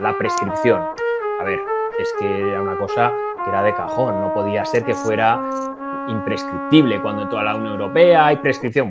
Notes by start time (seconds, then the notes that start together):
0.01 G4
0.24 F4
0.47 D#4
0.97 A#4
1.20 G#4
1.44 G4
1.66 A4
1.91 A#4
2.14 G#4
2.41 G4
2.87 G#4
3.37 F4
3.84 D#4
4.80 C#4
5.31 C4
5.76 C#4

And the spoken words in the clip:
La prescripción. A ver, es que era una cosa que era de cajón, no podía ser que fuera imprescriptible cuando en toda la Unión Europea hay prescripción.